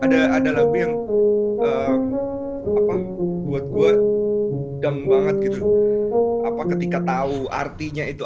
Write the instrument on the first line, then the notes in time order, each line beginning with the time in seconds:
tuba
0.00 C4
0.54 A#3
1.06 G#3
1.58 A#3
1.86 C4
2.10 C#4
2.65 G#3
2.92 F#3
3.18 F3
3.44 C#3
3.73 G#3
4.50 C#3
5.05 G3
5.59 G#3
6.11 A#3
6.63 F3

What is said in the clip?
ada ada lagu yang eh, apa buat gue dang banget gitu. Apa ketika tahu artinya itu